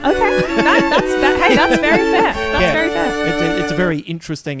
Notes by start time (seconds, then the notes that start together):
0.00 D4 F#4 F#5
0.08 B4
0.24 G#5
0.47 C#4 E4 C#5 A5
0.91 D#4 F#4 B4
1.08 F#5
1.40 E4 G5
1.82 C#4 A4 A5
2.32 A3 A4 C#5 G5
2.76 D4 D5 F#5